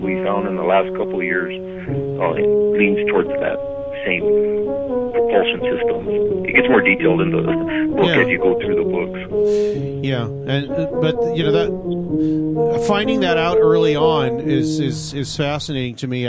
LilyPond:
\new Staff \with { instrumentName = "tuba" } { \time 4/4 \tempo 4 = 129 fis1 | cis4 gis2 cis'4~ | cis'4 gis4 cis'8 b8 ais4 | b8 ais8 gis8 fis8 b4 e4 |
e'8 dis'8 cis'8 b8 ais8 gis8 fis4 | gis4 cis2 cis'8 b8 | ais8 gis8 fis8 f8 dis4 ais4 | c'8 ais8 a4 ais4 dis4 | }